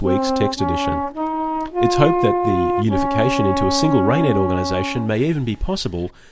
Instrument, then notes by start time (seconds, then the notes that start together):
saxophone
0.00 C4
0.54 C#4
1.12 D#4
1.70 F4
2.85 C#4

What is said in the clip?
week's text edition. It's hoped that the unification into a single RAYNET organisation may even be possible